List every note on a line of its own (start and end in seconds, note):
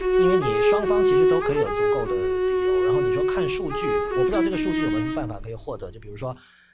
0.00 0.41 F#4
0.41 0.82 G#4
0.82 1.41 F#4
1.41 1.51 G#4
1.55 1.65 A4
1.65 2.05 G#4
2.05 3.69 F#4
3.69 4.10 G#4
4.10 4.31 F#4
4.33 4.51 E4
4.51 5.33 D#4